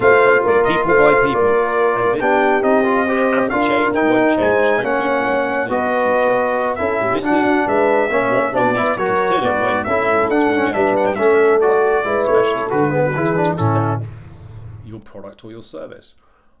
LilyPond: <<
  \new Staff \with { instrumentName = "trumpet" } { \time 4/4 \tempo 4 = 137 f''4 d''8 dis''8 f''4 d''4~ | d''4 g''4 dis''2 | f''4 g''4 gis''4 fis''4~ | fis''4 dis''2~ dis''8 e''8~ |
e''8 fis''4 e''2 d''8~ | d''8 cis''4 d''4 e''4 fis''8~ | fis''8 e''8 fis''16 g''16 e''4 d''4. | cis''4 b'2 a'4 | }
  \new Staff \with { instrumentName = "horn" } { \time 4/4 c''4 ais'4 c''4 ais'4~ | ais'4 g'2 c''4 | ais'2 c''4 cis''4~ | cis''4 b'2~ b'8 a'8 |
g'8 fis'4 b'4 cis''4 fis'8 | b'8 ais'4 b'4 a'4.~ | a'8 b'4 a'2 b'8~ | b'8 a'4 gis'16 fis'16 gis'4 e'4 | }
  \new Staff \with { instrumentName = "trombone" } { \time 4/4 f'1~ | f'4 d'4 dis'8 f'8 g'4 | f'4 dis'2 cis'4~ | cis'4 fis'2~ fis'8 e'8~ |
e'8 d'2 cis'4 d'8 | e'8 fis'2 e'4 d'8 | cis'8 d'4 cis'4 fis'4 e'8~ | e'4 fis'8 b8 e'8 d'8 cis'4 | }
  \new Staff \with { instrumentName = "tuba" } { \time 4/4 a4 ais4 a4 ais4~ | ais4 b4 c'2 | d'4 dis'4 gis4 ais4~ | ais4 b2~ b8 cis'8~ |
cis'8 d'4 gis4 ais4 b8~ | b8 fis4 b4 cis'4 d'8~ | d'8 g4 a2 gis8 | a4 d4 e4 a,4 | }
>>